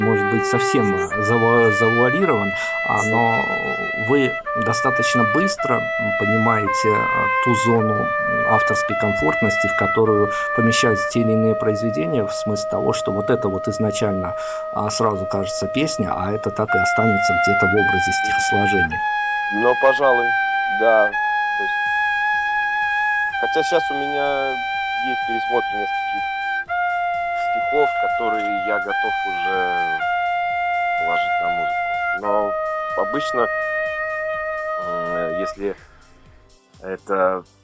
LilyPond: \new Staff \with { instrumentName = "trumpet" } { \time 4/4 \tempo 4 = 54 g'4 d''4 e''2 | d''4 e''4 c''4 d''4 | e''4 d''4 dis''2~ | dis''2. f''4 |
g''4 gis''4 g''4 gis''4~ | gis''4 g''2. | f''2 g''4 f''4~ | f''4 dis''2. | }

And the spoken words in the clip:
может быть совсем заву завуалирован, а, но вы достаточно быстро понимаете а, ту зону авторской комфортности, в которую помещаются те или иные произведения, в смысле того, что вот это вот изначально а, сразу кажется песня, а это так и останется где-то в образе стихосложения. Ну, пожалуй, да. То есть... Хотя сейчас у меня есть пересмотр нескольких стихов, которые я готов уже положить на музыку. Но обычно, если это